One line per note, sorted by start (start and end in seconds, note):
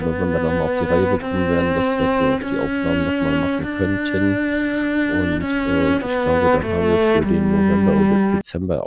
0.00 1.20 B3
1.20 2.40 C4
2.41 3.61 C#4
3.62 5.41 D4
5.41 6.01 C#4
6.01 6.61 B3
6.62 7.22 A3
7.23 8.41 G3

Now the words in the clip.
November nochmal auf die Reihe bekommen werden, dass wir die Aufnahmen nochmal machen könnten. Und äh, ich glaube, dann haben wir für den November oder Dezember